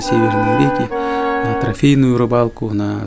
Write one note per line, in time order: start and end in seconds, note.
0.00 0.86 B3
0.00 0.88 D4
0.00 0.89 B4
0.00 0.86 G5
0.88 1.74 A#3
0.88 1.76 C#4
0.88 1.75 C#5
0.88 1.74 F#5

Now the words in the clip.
северные реки, на трофейную рыбалку, на